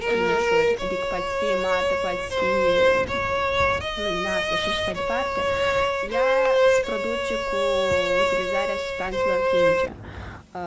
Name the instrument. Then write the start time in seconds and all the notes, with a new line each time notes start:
violin
0.00 A#4
0.78 C#5
2.30 C5
3.07 C#5
3.80 D#5
4.94 C#5
6.11 C5
6.83 C#5
9.11 C5